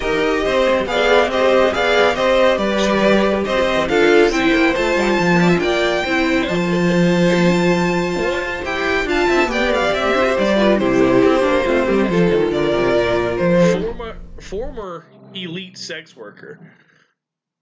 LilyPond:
<<
  \new Staff \with { instrumentName = "violin" } { \time 4/4 \tempo 4 = 139 dis''2 f''4 dis''4 | f''4 dis''4 d''2 | dis''4 f''4 g''4 a''4~ | a''4 g''2 a''4~ |
a''1 | g''4 a''4 g''8 f''8 e''4 | d''4 c''2.~ | c''4 d''2 c''4 | }
  \new Staff \with { instrumentName = "violin" } { \time 4/4 ais'4 c''4 d''4 c''4 | d''4 c''4 b'2 | c''4 a'4 c''2~ | c''8 d''16 e''16 d''4 c''2~ |
c''1~ | c''4 f''8 e''8 d''4. c''8~ | c''8 b'8 g'2 f'8 g'8 | a'4 ais'2~ ais'8 a'8 | }
  \new Staff \with { instrumentName = "viola" } { \time 4/4 g'2 gis'4 g'4 | gis'4 g'2.~ | g'4 f'4 e'4 f'4~ | f'2 e'4 f'4~ |
f'1 | g'4 f'4 g'2~ | g'8 f'8 e'4. d'8 c'4 | f'2.~ f'8. dis'16 | }
  \new Staff \with { instrumentName = "cello" } { \time 4/4 dis'4 c'4 b4 c'4 | b4 c'4 g2 | c'4 d'4 c'8 ais8 a8 g8 | f4 ais4 c'4 f4~ |
f2. f'4 | e'4 d'8 c'8 b4 c'4 | g4 c4 c'8 ais8 a8 g8 | f8 dis8 d8 c8 ais,4 f4 | }
>>